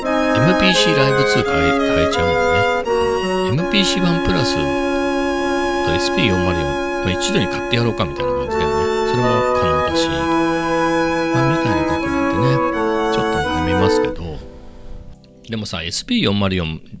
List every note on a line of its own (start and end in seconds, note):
0.00 0.71 C4
0.00 0.73 D#4
0.00 0.72 D#5
0.00 1.08 G#5
0.73 1.43 G#3
0.73 2.84 G#4
0.73 1.43 C5
1.08 1.43 F#5
1.43 2.12 C#4
1.43 9.20 C#5
1.43 1.78 F5
1.78 2.12 D#5
2.12 2.83 B3
2.12 2.82 F5
2.84 3.19 A#3
2.84 3.55 F#4
2.84 3.55 A#5
3.21 3.54 F#3
3.54 8.13 C#4
3.54 8.50 F4
3.54 8.49 G#5
8.15 8.45 B3
8.45 9.16 A3
8.45 9.86 F#4
8.45 9.54 A5
9.20 9.90 B3
9.20 9.90 D#5
9.54 12.72 G#5
9.86 11.30 E3
9.86 13.39 E4
9.86 12.00 B4
11.30 11.64 E4
11.64 11.99 D#4
12.00 12.33 C#4
12.00 13.42 C#5
12.33 12.69 B3
12.72 13.43 A3
12.72 14.13 F#5
13.42 14.13 B3
13.42 14.13 D#4
13.42 13.77 B4
13.77 14.13 A4